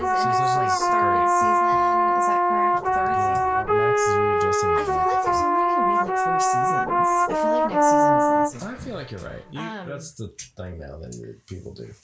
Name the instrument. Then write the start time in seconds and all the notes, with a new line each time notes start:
trombone
0.00 F#4
0.79 F4
2.84 F#4
3.67 G#4
4.86 F#4
5.25 F4
6.06 F#4
6.88 F4
7.30 D#4
7.71 D4